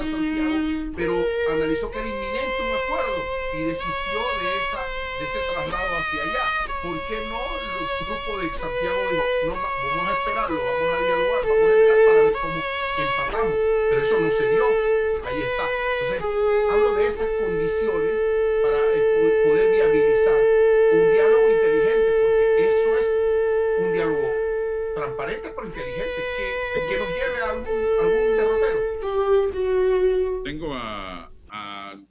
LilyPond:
\new Staff \with { instrumentName = "viola" } { \time 4/4 \tempo 4 = 63 dis'4 ais'4 c''2 | cis''4 c''4 dis''4 cis''4~ | cis''4 b'4 cis''4 b'4 | a'4 cis''4 a'2 |
b'4 gis'4 a'2~ | a'1~ | a'2. b'4~ | b'4 a'4. g'8 fis'4 | }